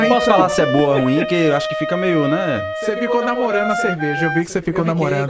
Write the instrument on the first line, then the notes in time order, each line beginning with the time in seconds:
clarinet
0.00 D#5
0.45 D5
0.90 D#5
3.50 F5
3.97 G5